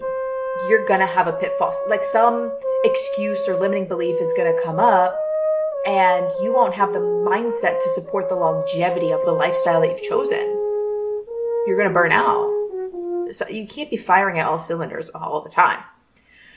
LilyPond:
\new Staff \with { instrumentName = "horn" } { \time 4/4 \tempo 4 = 144 c''2. cis''4~ | cis''2~ cis''16 c''4 cis''8.~ | cis''4~ cis''16 b'2 cis''8.~ | cis''16 dis''4. cis''4. c''8.~ |
c''16 gis'4. ais'8 c''4 cis''8.~ | cis''4~ cis''16 c''2~ c''8. | gis'2. ais'4~ | ais'8 fis'8 gis'4. fis'8 f'4 | }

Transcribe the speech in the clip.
you're going to have a pitfall. Like some excuse or limiting belief is going to come up and you won't have the mindset to support the longevity of the lifestyle that you've chosen. You're going to burn out. So you can't be firing at all cylinders all the time.